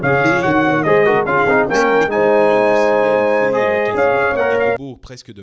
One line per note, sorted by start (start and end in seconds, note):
0.00 0.44 C#3
0.00 0.43 G#4
0.00 0.83 C#5
0.00 0.41 F5
0.41 0.84 D#3
0.41 0.84 F#4
0.41 0.82 F#5
0.82 1.24 G#3
0.82 1.05 G#4
0.82 1.05 C5
0.82 1.24 D#5
1.05 1.26 F#4
1.05 1.26 A#4
1.24 1.45 C#4
1.24 1.47 F4
1.24 1.68 G#4
1.24 1.67 F5
1.46 1.66 C4
1.46 1.69 D#4
1.68 2.06 A#3
1.68 2.09 C#4
1.68 2.10 A#4
1.68 2.10 G5
2.06 3.92 G#3
2.06 3.52 D#4
2.06 3.54 G#5
2.13 3.95 C5
3.52 4.35 G#4
3.52 3.95 D#5
3.94 4.35 C#4
3.94 4.77 C#5
3.94 4.36 F5
4.36 4.77 A#3
4.36 4.77 A#4
4.36 4.56 F#5
4.59 4.77 F5